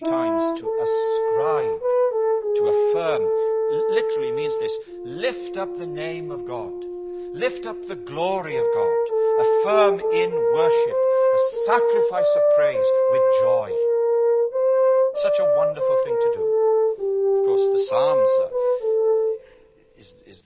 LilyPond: \new Staff \with { instrumentName = "horn" } { \time 4/4 \tempo 4 = 99 e'4 a'2 b'8 a'8 | gis'4 a'2. | f'1~ | f'2 ais'4 a'4 |
g'8 a'8 ais'4 c''4 ais'4 | d''4 c''4. ais'4. | c''4 d''4 c''8 ais'8 a'4 | g'4. c''4 b'8 a'4 | }